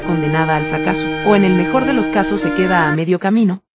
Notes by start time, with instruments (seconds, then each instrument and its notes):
0.00 tuba D#3, cello D#4, violin A#4, oboe G5
1.80 tuba D#4
2.39 tuba D4, cello F4, oboe F5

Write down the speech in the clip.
condenada al fracaso, o en el mejor de los casos se queda a medio camino,